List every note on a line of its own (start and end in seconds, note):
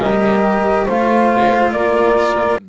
0.00 0.86 G3
0.00 0.88 G4
0.00 0.86 A#4
0.00 0.86 D#5
0.86 1.71 A3
0.86 2.58 F4
0.86 1.71 C5
0.86 1.72 F5
1.71 2.57 A#3
1.71 2.58 A#4
1.71 2.58 D5